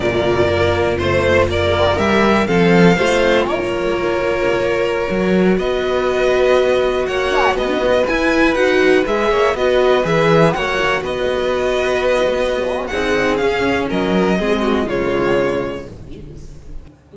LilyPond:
<<
  \new Staff \with { instrumentName = "violin" } { \time 4/4 \tempo 4 = 121 d''2 c''4 d''4 | e''4 f''2 cis''4~ | cis''2.~ cis''16 dis''8.~ | dis''2~ dis''16 fis''4 dis''8.~ |
dis''16 gis''4 fis''4 e''4 dis''8.~ | dis''16 e''4 fis''4 dis''4.~ dis''16~ | dis''2 fis''4 f''4 | dis''2 cis''2 | }
  \new Staff \with { instrumentName = "violin" } { \time 4/4 ais'2 c''4 ais'4~ | ais'4 a'4 c''4 ais'4~ | ais'2.~ ais'16 b'8.~ | b'2~ b'16 cis''4 b'8.~ |
b'2~ b'8. cis''8 b'8.~ | b'4~ b'16 cis''4 b'4.~ b'16~ | b'2 gis'2 | ais'4 gis'8 fis'8 f'2 | }
  \new Staff \with { instrumentName = "viola" } { \time 4/4 f'1 | g'4 c'4 f'2~ | f'2~ f'16 fis'4.~ fis'16~ | fis'1~ |
fis'16 e'4 fis'4 gis'4 fis'8.~ | fis'16 gis'4 fis'2~ fis'8.~ | fis'2 dis'4 cis'4~ | cis'4 c'4 gis2 | }
  \new Staff \with { instrumentName = "cello" } { \time 4/4 ais,4 ais4 a4 ais4 | g4 f4 a4 ais4~ | ais2~ ais16 fis4 b8.~ | b2~ b16 ais4 b8.~ |
b16 e'4 dis'4 gis8 ais8 b8.~ | b16 e4 ais4 b4.~ b16~ | b2 c'4 cis'4 | fis4 gis4 cis2 | }
>>